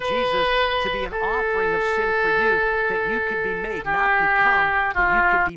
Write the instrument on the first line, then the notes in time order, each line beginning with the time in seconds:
oboe
0.00 B4
1.11 A4
3.84 G4
4.94 F4